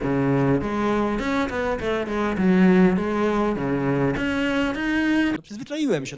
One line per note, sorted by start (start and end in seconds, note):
0.03 0.61 C#3
0.61 1.19 G#3
1.19 1.49 C#4
1.49 1.79 B3
1.80 2.07 A3
2.07 2.36 G#3
2.37 2.96 F#3
2.96 3.56 G#3
3.56 4.15 C#3
4.16 4.74 C#4
4.74 5.34 D#4